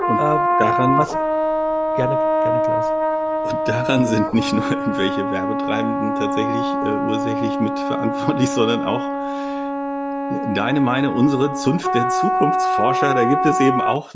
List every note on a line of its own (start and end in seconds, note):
0.00 1.07 F4
1.11 4.32 D#4
4.34 11.82 C#4
11.82 13.96 F#4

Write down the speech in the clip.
Und äh, daran, was, gerne, gerne, Klaus. Und daran sind nicht nur irgendwelche Werbetreibenden tatsächlich äh, ursächlich mitverantwortlich, sondern auch deine, meine, unsere Zunft der Zukunftsforscher. Da gibt es eben auch